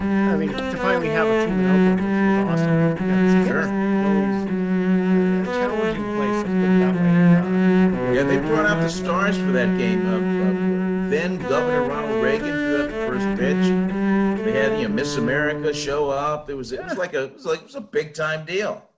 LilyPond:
\new Staff \with { instrumentName = "cello" } { \time 4/4 \tempo 4 = 121 g4 c'8 b8 a4 fis4 | g4 e4 fis4 g4~ | g4 fis2 b8 a8 | gis4 fis4 f4 fis4 |
b,8 cis8 dis8 e8 fis2~ | fis2. b4 | a4 d'4 a8 g8 fis4 | g4 a4 d2 | }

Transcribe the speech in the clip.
I mean, to finally have a team in Oakland was was awesome. You know, because Kansas Sure. was always uh, a challenging place. Let's put it that way. Uh, you know, Yeah, they brought out the stars for that game. Uh, uh, then Governor Ronald Reagan threw out the first pitch. They had you know Miss America show up. It was it was like a it was like it was a big time deal.